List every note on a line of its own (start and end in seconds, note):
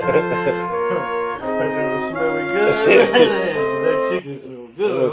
0.00 0.69 F3
0.00 1.40 F4
0.00 0.70 A4
0.00 0.68 C5
0.69 1.39 A#3
0.69 1.41 A#4
0.69 1.42 C#5
1.40 2.12 C4
1.40 2.11 D#4
1.40 1.75 G#4
1.40 2.14 D#5
1.75 2.11 F#4
2.11 3.52 C#4
2.11 2.82 C#4
2.11 2.82 F4
2.11 2.84 F5
2.82 3.52 G3
2.82 3.51 A#4
2.82 4.19 D#5
3.51 4.19 A3
3.51 4.19 C4
3.51 4.19 C5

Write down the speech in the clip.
That shit was smelling good. that chicken smell good.